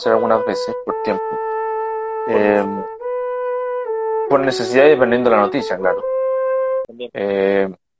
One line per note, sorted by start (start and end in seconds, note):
0.01 0.87 B4
0.87 2.99 A4
2.99 3.85 B4
3.85 4.27 A4
4.27 5.55 F#4
5.57 5.78 A4
5.79 6.00 B4
6.00 6.85 C5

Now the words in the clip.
hacer algunas veces por tiempo. Eh, por necesidad y dependiendo de la noticia, claro. Eh,